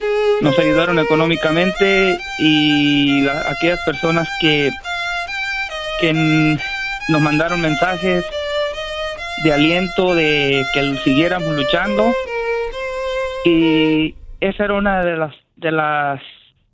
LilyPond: \new Staff \with { instrumentName = "violin" } { \time 4/4 \tempo 4 = 137 gis'4 c''4 ais'4 dis''4 | f''4 g''2 f''4~ | f''4 g''2 f''4 | g''4 dis''4 f''4 g''4 |
gis''4 g''8 f''8 dis''4 d''4 | dis''4 f''2 g''4 | f''4 dis''4 d''4 c''4 | ais'4 c''2 ais'4 | }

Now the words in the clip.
nos ayudaron económicamente y la- aquellas personas que que nos mandaron mensajes de aliento de que siguiéramos luchando. Y esa era una de las de las